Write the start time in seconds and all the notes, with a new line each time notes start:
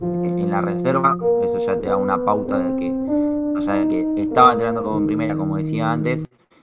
0.00 F3
1.20 A#3
1.84 B3
2.47 C4
3.07 D4
3.68 D#4
4.31 A#3
4.90 D#3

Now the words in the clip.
eh, en la reserva, eso ya te da una pauta de que, allá de que estaba entrenando como en primera, como decía antes,